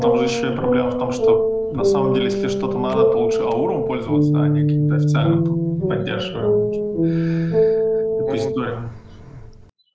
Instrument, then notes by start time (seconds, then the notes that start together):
tuba
0.00 A#3
0.62 B3
1.19 A3
1.79 G3
2.93 A3
4.07 D3
5.22 E3
5.80 F#3
6.40 G#3
6.94 E3
7.51 A3